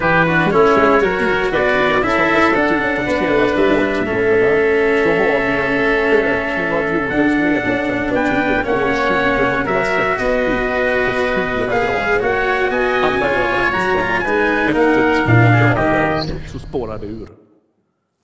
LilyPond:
<<
  \new Staff \with { instrumentName = "trumpet" } { \time 4/4 \tempo 4 = 118 b'4 cis''2 d''4 | e''4 fis''2 e''4~ | e''1~ | e''2 fis''2 |
g''4 fis''2 e''4 | dis''2. f''4 | fis''4 gis''2 ais''4 | gis''4 fis''4 f''4 dis''4 | }
  \new Staff \with { instrumentName = "oboe" } { \time 4/4 g'8 fis'8 e'4 ais'4 b'4 | a'2 b'2 | a'1~ | a'1 |
b'4 cis''2 ais'4 | b'1 | cis''4 dis''4 cis''2 | b'4 ais'4. gis'8 g'4 | }
  \new Staff \with { instrumentName = "cello" } { \time 4/4 e'8 d'8 cis'4 fis'2 | e'4 d'2. | cis'1~ | cis'2 d'2~ |
d'4 cis'2 fis'4~ | fis'2. gis'4 | fis'2 f'4 fis'8 f'8 | dis'2 d'4 ais4 | }
  \new Staff \with { instrumentName = "tuba" } { \time 4/4 e4 a8 gis8 fis4 b4 | cis'4 d'8 cis'8 b8 a8 g4 | a1~ | a2 d'4 cis'4 |
b4 ais2 fis4 | b2. ais8 gis8 | ais4 b4 cis'4 fis4 | gis4 ais4 ais,4 dis4 | }
>>